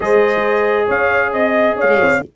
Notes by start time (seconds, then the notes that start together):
0.00 G#3 G#4 C5 D#5
0.86 C#4 C#5 F5
1.32 C4 D#5
1.75 C#4 C#5 F5
2.01 C4